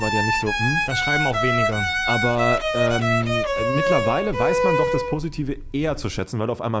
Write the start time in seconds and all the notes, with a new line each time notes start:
0.00 A5
0.46 G#5
0.89 F#5
1.33 E5
1.72 F#5
2.38 E5
2.60 D#5
2.90 F#5
3.01 E5
3.26 D#5
3.46 C#5
4.32 B4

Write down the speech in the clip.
weil die ja nicht so, hm, Da schreiben auch weniger. Aber ähm, mittlerweile weiß man doch das Positive eher zu schätzen, weil du auf einmal